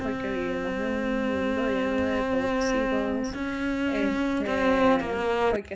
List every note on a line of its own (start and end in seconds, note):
0.00 3.33 C4
3.34 4.45 C#4
4.46 4.99 C4
4.99 5.55 A#3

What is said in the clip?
porque vivimos en un mundo lleno de tóxicos, este porque